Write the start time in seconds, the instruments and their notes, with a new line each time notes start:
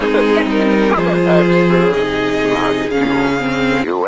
0.00 cello G#3, viola C4, violin D#4 G#4
0.46 cello G3, violin A#4
0.95 cello F3, viola F4, violin G#4 C5
1.91 cello C3, viola D#4, violin D#5
2.90 cello C#3, viola C#4, violin F5
3.39 viola C4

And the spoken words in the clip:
You'll get us into trouble. Absurd. Margaret, you, you